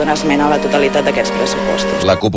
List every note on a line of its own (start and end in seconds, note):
0.00 2.20 G3
0.00 2.20 A#3
0.00 2.20 A#4
0.00 1.14 D#5
1.14 2.20 C#5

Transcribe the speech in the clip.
d'una esmena a la totalitat d'aquests pressupostos. La CUP